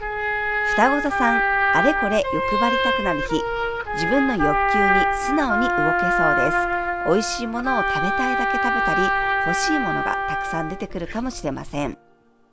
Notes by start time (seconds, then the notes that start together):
0.00 G#4
1.09 G4
2.23 C5
3.28 A#4
3.85 G#4
4.38 G4
5.47 F4
7.63 G4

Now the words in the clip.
双子座さん、あれこれ欲張りたくなる日、自分の欲求に素直に動けそうです。美味しいものを食べたいだけ食べたり、欲しいものがたくさん出てくるかもしれません。